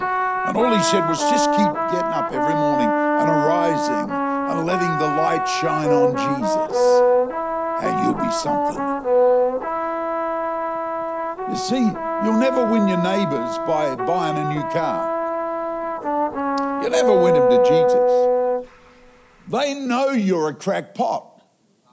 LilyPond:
\new Staff \with { instrumentName = "trombone" } { \time 4/4 \tempo 4 = 103 fis'4 e'4 d'4 e'4 | d'2. cis'4 | fis'2 b8 cis'8 dis'8 b8~ | b8 e'4 fis'8 e'8 d'8 cis'8 b8~ |
b8 e'2. fis'8~ | fis'8 e'2.~ e'8 | fis'4 e'2~ e'8 d'8 | cis'4 b2. | }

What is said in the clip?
And all He said was just keep getting up every morning and arising and letting the light shine on Jesus, and you'll be something. You see, you'll never win your neighbors by buying a new car. You'll never win them to Jesus. They know you're a crackpot.